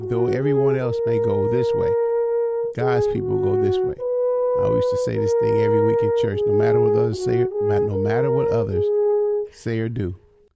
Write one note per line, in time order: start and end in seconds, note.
0.00 0.38 F#4
0.38 0.78 G#4
0.81 2.76 A#4
2.76 3.15 G#4
3.15 3.94 F#4
3.98 5.14 B4
5.14 6.31 A#4
6.31 7.09 G#4
7.12 7.50 F#4
7.50 7.89 G#4
7.92 8.69 A#4
8.69 9.48 G#4